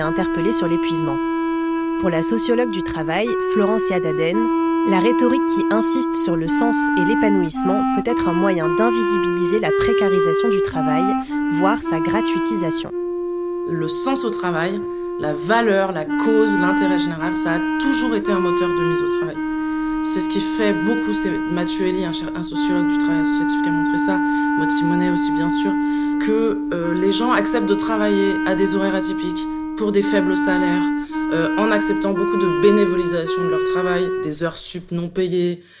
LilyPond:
\new Staff \with { instrumentName = "clarinet" } { \time 4/4 \tempo 4 = 56 e'2. fis'4 | e'2 d'4 c'8 e'8 | f'4 g'4 c'8 d'8 e'4 | f'2. d'4 |
dis'4 f'4 dis'2~ | dis'4 d'2.~ | d'4 dis'2. | d'4 dis'4 f'4 fis'4 | }